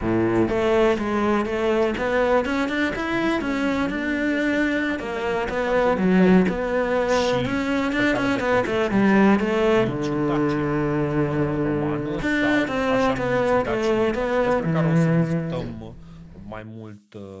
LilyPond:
\new Staff \with { instrumentName = "cello" } { \time 4/4 \tempo 4 = 123 a,4 a4 gis4 a4 | b4 cis'8 d'8 e'4 cis'4 | d'2~ d'16 ais4 b8.~ | b16 fis4 b2 cis'8.~ |
cis'16 d'8 cis'8 b8 a8 g4 a8.~ | a16 d2.~ d8.~ | d4 d'4 c'4 b4 | a4 b4 e2 | }